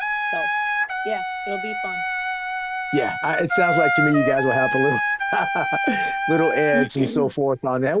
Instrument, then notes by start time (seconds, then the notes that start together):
trumpet
0.00 G#5
0.88 F#5
3.49 F5
4.13 D#5
4.36 G#5
5.19 G5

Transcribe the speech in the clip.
so, yeah, it'll be fun. Yeah, I, it sounds like to me you guys will have a little little edge and so forth on that.